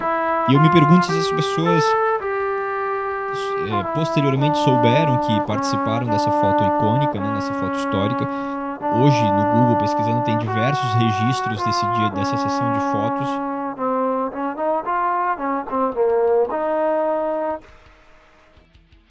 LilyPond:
\new Staff \with { instrumentName = "trombone" } { \time 4/4 \tempo 4 = 109 e'4 f'4 g'4 a'4 | g'2~ g'8. f'16 e'4 | d'2 cis'4 d'4~ | d'4 cis'2. |
d'2. fis'4~ | fis'4 f'4 cis'2~ | cis'4 c'4 cis'8 dis'8 f'4 | cis'8 c'8 ais4 dis'2 | }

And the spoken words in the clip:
E eu me pergunto se essas pessoas é, posteriormente souberam que participaram dessa foto icônica, né, nessa foto histórica, Hoje, no Google, pesquisando, tem diversos registros desse dia, dessa sessão de fotos.